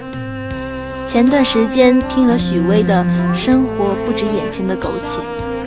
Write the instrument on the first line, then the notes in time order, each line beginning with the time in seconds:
cello
0.00 C4
2.28 F3
3.41 A3
4.53 A#3